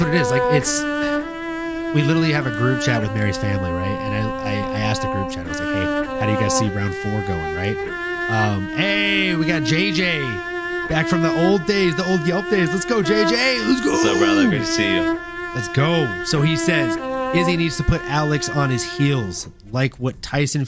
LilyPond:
\new Staff \with { instrumentName = "cello" } { \time 4/4 \tempo 4 = 99 b4 d'4 e'2 | d'4 c'2.~ | c'4 d'4 c'4 g'4~ | g'4 f'4 dis'2~ |
dis'8 f'4. e'4 f'4~ | f'4. e'8 f'2 | e'4 f'2 e'4 | c'4 f'2. | }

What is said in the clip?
what it is. Like it's we literally have a group chat with Mary's family, right? And I, I I asked the group chat. I was like, "Hey, how do you guys see round 4 going, right?" Um, hey, we got JJ back from the old days, the old Yelp days. Let's go, JJ. Let's go. What's up, brother? Good to see you. Let's go. So he says Izzy needs to put Alex on his heels, like what Tyson